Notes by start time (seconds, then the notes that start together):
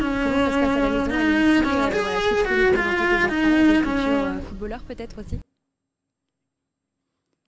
0.00 C#4
1.10 D#4
1.64 C#4
1.92 G#4
2.45 F#4
2.75 F4
3.28 D#4
3.84 C#4